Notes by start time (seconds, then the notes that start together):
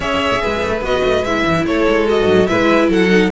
0.00 C#4 G#4 C#5 E5
0.41 G#3 B4
0.62 A3
0.81 B3 F#4 D#5
1.03 A3
1.23 G#3 E4 E5
1.47 E3
1.66 A3 A4 C#5
1.88 G#3
2.07 F#4 D#5
2.26 F#3
2.46 G#3 E4 B4 E5
2.88 F#3 A4 F#5
3.09 D#4